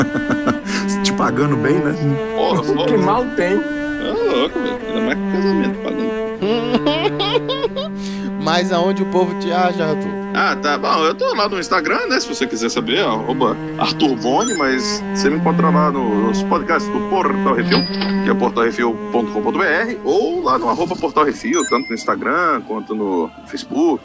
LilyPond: \new Staff \with { instrumentName = "cello" } { \time 4/4 \tempo 4 = 94 d'4 g4 d4 a4 | d4 d'4. cis'8 b8 a8 | g4 a4 d2 | g1~ |
g2 ais2 | dis2. gis8 g8 | f4 g4 gis4 g8 f8 | g4 gis2. | }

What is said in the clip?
Te pagando bem, né? Porra, que foda. mal tem. É louco, velho. Ainda mais que casamento pagando. Mas aonde o povo te acha, Arthur? Ah, tá. Bom, eu tô lá no Instagram, né? Se você quiser saber, arroba Arthur Boni, mas você me encontra lá no- nos podcasts do Portal Refil, que é portalrefil.com.br, ou lá no arroba Portal Refil, tanto no Instagram quanto no Facebook,